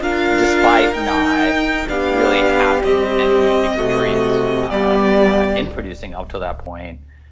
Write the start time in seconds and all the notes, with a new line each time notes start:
0.00 D4 F4 A#4 F5
0.92 D#4 G5
1.87 B3 D4 G4 F5
2.83 G3 C4 D#5
3.75 C3 A3 F#4
4.70 G3 B3 G4 D5